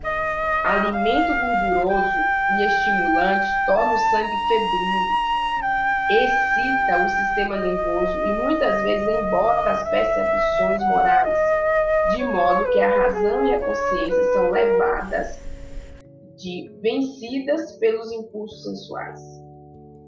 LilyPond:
\new Staff \with { instrumentName = "flute" } { \time 4/4 \tempo 4 = 128 dis''2 f''2 | g''1 | a''4 ais''2. | g''1 |
dis''1~ | dis''4 e''2 fis''4 | dis''2 cis''4 b'4 | gis'4 cis''4 b'4 ais'4 | }